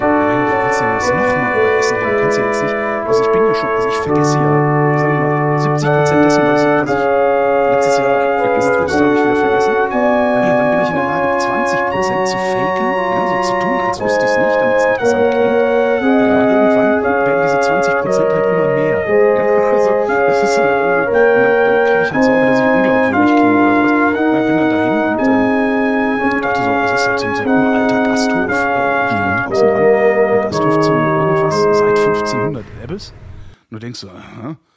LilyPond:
<<
  \new Staff \with { instrumentName = "trumpet" } { \time 4/4 \tempo 4 = 59 d''2. cis''4 | d''4.~ d''16 fis''4 f''4~ f''16~ | f''8. fis''4 gis''2 ais''16~ | ais''4.~ ais''16 gis''4 fis''4~ fis''16~ |
fis''8. f''4 dis''2 f''16~ | f''8. g''4 gis''4 f''4 fis''16~ | fis''8. gis''4~ gis''16 f''8. gis''16 fis''4 | f''4 dis''4 cis''4 c''4 | }
  \new Staff \with { instrumentName = "horn" } { \time 4/4 a'4 b'2 a'4~ | a'4.~ a'16 d''4 cis''4~ cis''16~ | cis''16 b'8 a'4 d''4 cis''4~ cis''16~ | cis''4.~ cis''16 c''4 cis''4 dis''16~ |
dis''8. cis''2 c''4 cis''16~ | cis''4.~ cis''16 c''4 ais'4~ ais'16~ | ais'8. gis'2.~ gis'16~ | gis'4 ais'4 gis'8 g'8 gis'4 | }
  \new Staff \with { instrumentName = "trombone" } { \time 4/4 fis'2 e'2 | fis'4.~ fis'16 a'4 gis'4~ gis'16~ | gis'8. fis'2 f'4 fis'16~ | fis'8. f'4 dis'4 ais'4 gis'16~ |
gis'4.~ gis'16 ais'4 gis'4~ gis'16~ | gis'8. ais'4 dis'4 f'4 dis'16~ | dis'4.~ dis'16 cis'4~ cis'16 dis'4 | cis'4 ais4 dis'2 | }
  \new Staff \with { instrumentName = "tuba" } { \time 4/4 d'8 cis'8 b8 a8 gis4 a4 | d2 d'8. cis'4~ cis'16~ | cis'8. d'8 cis'8 b4 cis'4 fis16~ | fis4.~ fis16 gis4 ais4 c'16~ |
c'8. cis'4 fis4 gis4 cis'16~ | cis'8. ais4 c'4 d'4 dis'16~ | dis'8. c'4 cis'4~ cis'16 c'4 | cis'4 g4 dis4 gis4 | }
>>